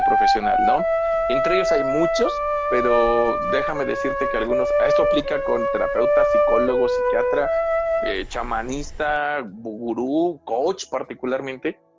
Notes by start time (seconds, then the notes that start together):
0.00 G5
0.40 F#5
0.76 E5
2.23 D5
3.73 C#5
4.48 D5
5.23 C#5
5.95 D5
6.67 B4
7.41 E5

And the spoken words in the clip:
profesional, ¿no? Entre ellos hay muchos, pero déjame decirte que algunos, esto aplica con terapeuta, psicólogo, psiquiatra, eh, chamanista, gurú, coach particularmente,